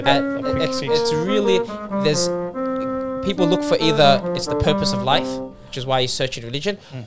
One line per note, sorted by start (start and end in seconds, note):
0.00 0.41 C#4
0.41 0.83 C4
0.86 1.25 A#3
1.25 1.42 C4
1.42 1.63 A#3
1.67 1.89 G#3
1.89 2.10 G3
2.11 2.52 F3
2.52 3.36 C4
3.36 3.78 D4
3.79 4.00 A3
4.00 4.21 G3
4.21 4.42 F3
4.45 4.64 D3
4.64 5.06 G3
5.07 5.49 C3